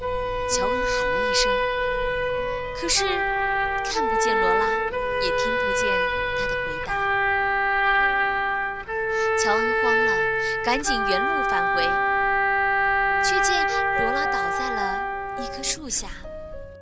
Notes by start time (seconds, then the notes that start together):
0.00 B4
2.95 G4
3.93 A4
4.91 B4
6.86 G4
8.87 A4
10.84 G4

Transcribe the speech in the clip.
乔恩喊了一声，可是看不见罗拉，也听不见他的回答。乔恩慌了，赶紧原路返回，却见罗拉倒在了。一棵树下，